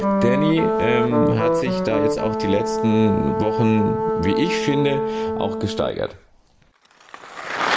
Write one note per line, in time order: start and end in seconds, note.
0.00 0.54 G3
0.55 1.09 A3
1.09 1.35 D3
1.36 1.63 E3
1.64 1.89 F#3
1.89 2.16 D3
2.16 5.90 A3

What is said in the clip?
Danny ähm, hat sich da jetzt auch die letzten Wochen, wie ich finde, auch gesteigert.